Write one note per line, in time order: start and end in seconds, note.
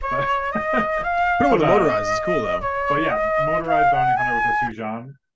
0.01 0.51 C#5
0.51 1.03 D#5
1.03 1.55 F5
1.59 2.61 D#5
2.61 3.09 C#5
3.09 3.61 D#5
3.67 3.93 F5
3.93 4.16 F#5
4.16 4.68 G#5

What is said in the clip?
but Put him with the uh, motorized is cool though. but yeah, motorized bounty hunter with a Sujan,